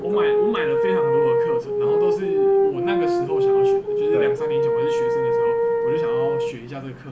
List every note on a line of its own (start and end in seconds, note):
0.00 0.54 G#4
0.54 1.63 A#4
1.64 2.19 G#4
2.20 2.73 G4
2.73 3.27 F4
3.27 3.81 G4
3.84 4.37 G#4
4.37 6.55 A#4